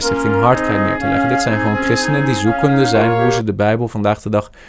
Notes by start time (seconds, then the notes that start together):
0.00 A#3 C#4 F4 A#4
0.49 C4 D#4 G#4 D#5
0.98 C#4 F5
1.45 C4 D#4 G#5
1.72 C#4
1.98 D#4
2.42 C#4 F5
2.68 D#4
2.92 A#3 F4 C#5
3.16 G4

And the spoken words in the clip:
Stichting Hardkrijg neer te leggen. Dit zijn gewoon christenen die zoekende zijn hoe ze de Bijbel vandaag de dag